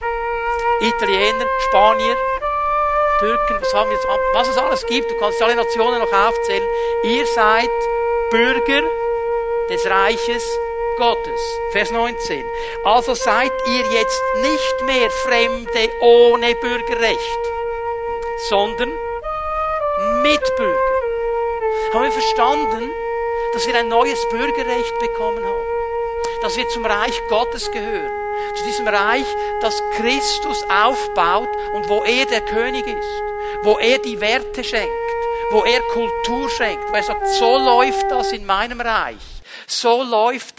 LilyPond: \new Staff \with { instrumentName = "flute" } { \time 4/4 \tempo 4 = 50 ais'4 c''4 d''4 c''4 | ais'1~ | ais'2. c''4~ | c''4 ais'2. |
dis''8 d''8 c''8 ais'8 a'4 ais'4~ | ais'2. gis'4~ | gis'1~ | gis'4 ais'4. gis'8 g'4 | }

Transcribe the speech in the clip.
Italiener, Spanier, Türken, was haben wir jetzt, was es alles gibt, du kannst alle Nationen noch aufzählen. Ihr seid Bürger des Reiches Gottes. Vers 19. Also seid ihr jetzt nicht mehr Fremde ohne Bürgerrecht, sondern Mitbürger haben wir verstanden, dass wir ein neues Bürgerrecht bekommen haben. Dass wir zum Reich Gottes gehören. Zu diesem Reich, das Christus aufbaut und wo er der König ist. Wo er die Werte schenkt. wo er Kultur schenkt, wo er sagt, so läuft das in meinem Reich, so läuft